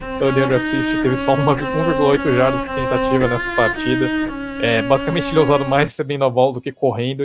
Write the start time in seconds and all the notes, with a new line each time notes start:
0.00 C4
0.25 C#4
0.53 D#4
1.05 C#4
1.60 C4
2.16 C#4
2.66 C4
3.24 F4
3.75 D#4
4.28 C#4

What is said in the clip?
O DeAndre Swift teve só 1,8 jardas de tentativa nessa partida. É, basicamente ele é usado mais recebendo a bola do que correndo.